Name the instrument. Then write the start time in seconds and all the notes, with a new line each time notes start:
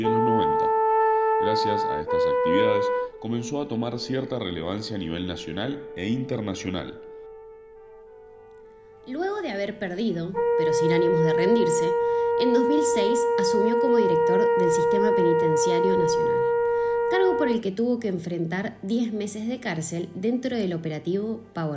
horn
0.03 A4
2.07 B4
3.10 A4
10.34 A#4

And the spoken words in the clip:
de los 90. Gracias a estas actividades comenzó a tomar cierta relevancia a nivel nacional e internacional. Luego de haber perdido, pero sin ánimos de rendirse, en 2006 asumió como director del Sistema Penitenciario Nacional cargo por el que tuvo que enfrentar 10 meses de cárcel dentro del operativo Pavo